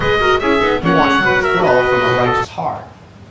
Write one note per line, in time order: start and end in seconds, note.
0.00 0.40 G#3
0.00 0.20 G#4
0.00 0.20 B4
0.00 0.39 D#5
0.20 0.40 F#4
0.20 0.41 A#4
0.39 0.61 C#4
0.39 0.59 E4
0.39 0.82 G#4
0.39 0.79 E5
0.59 0.82 B3
0.59 0.79 D#4
0.83 1.01 A#3
0.83 1.22 C#4
0.83 1.24 C#5
0.83 1.43 F#5
1.01 1.19 G#3
1.19 1.59 F#3
1.19 2.45 F#4
1.19 1.42 B4
1.42 1.62 A#4
1.42 1.62 E5
1.62 2.05 B3
1.62 2.25 B4
1.62 2.44 D#5
2.06 2.45 B2
2.25 2.45 A4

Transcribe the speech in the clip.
He wants them to flow from a righteous heart.